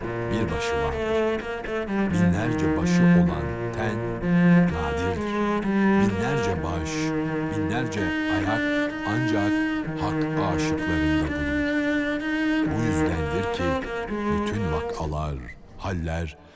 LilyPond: \new Staff \with { instrumentName = "cello" } { \time 4/4 \tempo 4 = 128 ais,4 ais4 a4 ais8 a8 | g8 f8 dis4 f4 ais,4~ | ais,4 f4 ais4 gis4 | g4 ais4 dis2~ |
dis4 dis'4 d'4 dis'4~ | dis'4 dis2 dis'4 | d'2 dis'4 dis4 | ais4 c'8 ais8 gis4 ais4 | }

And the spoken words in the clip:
bir başı vardır. Binlerce başı olan ten nadirdir. Binlerce baş, binlerce ayak ancak hak aşıklarında bulunur. Bu yüzdendir ki bütün vakalar, haller,